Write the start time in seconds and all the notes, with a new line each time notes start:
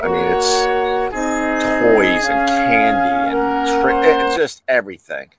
0.00 A#3 F#4 C#5 F#5
1.10 C4 D#4 G#4 D#5
2.20 C#4 F5
3.28 A#3 A#4 F#5
3.87 C5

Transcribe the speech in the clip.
I mean, it's toys and candy and tri- it, eh, just everything.